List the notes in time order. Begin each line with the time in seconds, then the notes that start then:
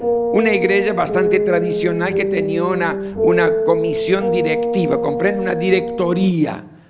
0.00 A#3
1.07 G#3
2.10 G3
3.15 A3
4.19 A#3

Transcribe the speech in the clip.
una iglesia bastante tradicional que tenía una, una comisión directiva, comprende una directoría,